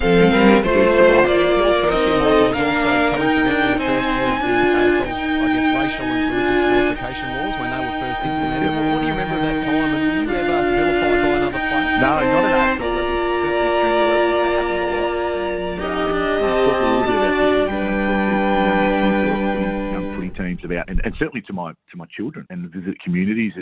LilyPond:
<<
  \new Staff \with { instrumentName = "violin" } { \time 4/4 \tempo 4 = 95 f''4 c''4 d''4 dis''4 | f''4 g''4 gis''2 | g''4. gis''4. g''4~ | g''1~ |
g''16 f''2 g''4 a''8.~ | a''16 ais''2.~ ais''8.~ | ais''2 a''2 | g''1 | }
  \new Staff \with { instrumentName = "violin" } { \time 4/4 a'8 ais'8 c''4. ais'4 a'8 | ais'2 c''4 ais'4~ | ais'1~ | ais'1~ |
ais'2.~ ais'16 c''8.~ | c''16 d''2.~ d''8.~ | d''4 dis''2 d''4 | b'1 | }
  \new Staff \with { instrumentName = "viola" } { \time 4/4 c'4 f'2 dis'4 | d'4 dis'2 f'4 | dis'2 f'4 dis'4~ | dis'1~ |
dis'16 f'2 dis'4.~ dis'16~ | dis'16 f'2.~ f'8.~ | f'4 g'2 fis'4 | d'1 | }
  \new Staff \with { instrumentName = "cello" } { \time 4/4 f8 g8 a4 ais4 c'4 | ais4 dis'8 d'8 c'4 d'4 | dis'2 d'4 dis'4~ | dis'4 dis2~ dis16 dis'8.~ |
dis'16 d'2 dis'4 c'8.~ | c'16 ais2.~ ais8.~ | ais4 dis'8 d'8 c'4 d'4 | g1 | }
>>